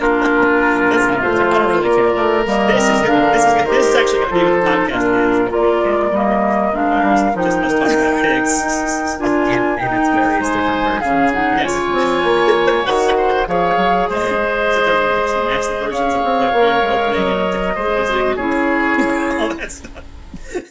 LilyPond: <<
  \new Staff \with { instrumentName = "flute" } { \time 4/4 \tempo 4 = 98 ais'2 c''4 d''4 | dis''4 f''4 c''2 | ais'4 d''4 dis''4 f''4 | g''2. gis''4 |
g''4 gis''4 f''8 fis''8 gis''4~ | gis''4 fis''4 f''4 dis''4~ | dis''2 f''2 | dis''2 cis''2 | }
  \new Staff \with { instrumentName = "oboe" } { \time 4/4 f'2. ais'4~ | ais'2. a'4 | f'4 ais'2.~ | ais'1~ |
ais'4 c''4 gis'4 cis''4~ | cis''4. c''8 cis''4 c''4~ | c''2 cis''2~ | cis''4 c''4 gis'2 | }
  \new Staff \with { instrumentName = "clarinet" } { \time 4/4 d'2 f'2 | ais8 c'8 d'8 ais8 g'4 f'8 dis'8 | d'4 f'4 ais4 d'4 | dis'2. f'4 |
dis'2 cis'8 dis'8 f'4~ | f'4 fis'4 gis'2~ | gis'2. ais'4~ | ais'4 gis'8 fis'8 e'2 | }
  \new Staff \with { instrumentName = "bassoon" } { \time 4/4 ais2 a4 ais8 a8 | g4 d4 dis4 f4 | ais,4 ais8 gis8 g4 gis8 g8 | f8 dis4. dis'4 d'4 |
dis'4 gis4 cis4. c'8 | ais4 dis4 f8 fis8 gis4~ | gis2 cis'8 c'8 ais8 gis8 | fis4 gis4 cis'2 | }
>>